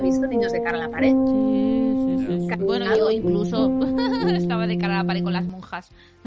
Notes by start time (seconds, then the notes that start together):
0.00 C4
0.32 A#3
0.98 C4
2.27 F3
2.59 G3
2.87 A3
3.23 F3
3.55 C4
4.19 F3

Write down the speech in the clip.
visto niños de cara a la pared. sí sí sí, sí. bueno yo incluso estaba de cara a la pared con las monjas